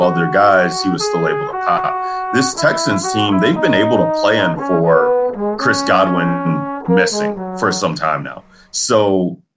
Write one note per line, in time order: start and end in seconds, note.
0.00 0.99 F#4
0.99 1.50 G#4
1.51 2.53 F#4
2.56 3.03 E4
3.03 3.28 F#4
3.31 3.55 E4
3.55 4.56 D#4
4.58 4.82 C#4
4.82 5.33 B3
5.34 5.57 G#3
5.57 6.85 C#4
6.86 7.10 A#3
7.10 7.35 G#3
7.35 7.86 F#3